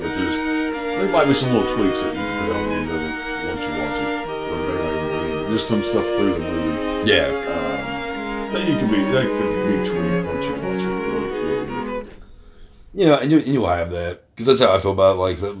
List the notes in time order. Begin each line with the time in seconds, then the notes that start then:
0.00 D#4 A#4 F#5
0.72 A#3 D4 F5
1.10 G#4
1.41 B3 D#4 F#4 D#5
1.80 A#3
2.14 G#3 B4 F5
2.49 F#5
2.69 G#5
2.84 A#3 A#4 F#5
3.55 D4 F5
4.24 D#3 G4 D#5
5.66 A#3 F4 D5
6.37 C4 D#4 D#5
6.73 G#4
7.07 C#4 F5
7.45 C4
7.79 A#3 A#4
8.15 G#3
8.47 G3 D#4 D#5
8.87 C#5
9.18 G#3 G#4 B4
9.55 F#3
9.89 F3 C#4 C#5
10.23 C#3 B4
10.60 F#3 F#4 A#4
10.96 G#3
11.29 B3 D#4 G#4
11.67 G#3 B3 A#4
11.87 B4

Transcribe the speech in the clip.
But there's there might be some little tweaks that you could put on the end of it once you watch it. Well, maybe not even the end, but just some stuff through the movie yeah. um, that you can be that could be tweaked once you watch it. You'll you'll get it. You know, and you, you have that because that's how I feel about like the,